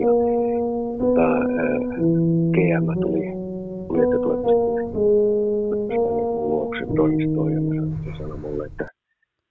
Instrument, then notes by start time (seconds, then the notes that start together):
tuba
0.00 A#3
0.99 B3
1.97 E3
2.94 F#3
3.94 B3
4.43 A#3
4.94 G#3
5.90 A#3
6.89 D#3